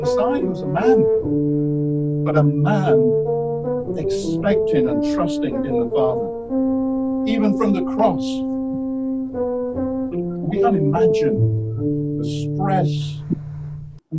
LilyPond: \new Staff \with { instrumentName = "tuba" } { \time 4/4 \tempo 4 = 148 b4 fis4 a4 d4~ | d2. a4 | ais4 b8 fis8 g8 e8 a4 | d'4. c'8 ais8 a8 ais4 |
c'1~ | c'2. b4 | c'4 f4 g4 a4 | a,4 d2. | }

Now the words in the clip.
aside. He was a man. But a man expecting and trusting in the Father. Even from the cross. We can't imagine the stress and